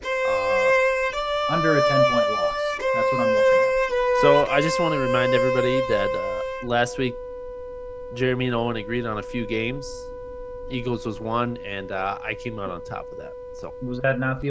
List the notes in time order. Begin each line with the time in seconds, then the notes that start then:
0.03 C5
1.12 D5
2.80 C5
3.90 B4
4.46 C5
6.66 B4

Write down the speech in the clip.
uh, under a 10 point loss. That's what I'm looking at. So I just want to remind everybody that uh, last week, Jeremy and Owen agreed on a few games. Eagles was one, and uh, I came out on top of that. So Was that not the